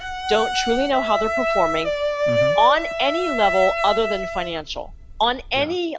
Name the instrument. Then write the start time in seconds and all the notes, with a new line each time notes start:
violin
0.00 F#5
0.92 E5
1.84 D5
2.76 E5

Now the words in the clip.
don't truly know how they're performing mm-hmm. on any level other than financial. on any yeah.